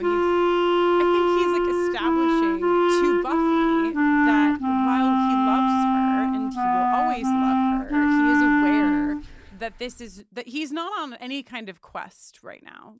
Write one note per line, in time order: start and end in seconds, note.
0.00 1.96 F4
1.99 2.58 E4
2.58 3.24 F4
3.27 3.92 E4
3.92 4.57 D4
4.59 6.53 C4
6.53 7.18 B3
7.18 7.83 C4
7.89 9.20 D4